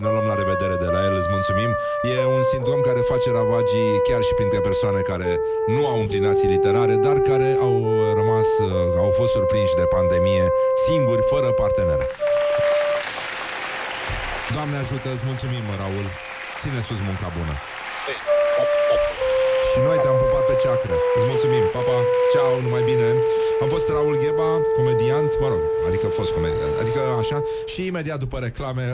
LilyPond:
\new Staff \with { instrumentName = "horn" } { \time 4/4 \tempo 4 = 69 cis''4 d''4. c''8 b'4~ | b'2 a'4 g'4~ | g'4 a'4 c''2~ | c''2 d''4 c''4~ |
c''1~ | c''4 d''4 c''2 | b'8 a'8 b'4 a'2~ | a'1 | }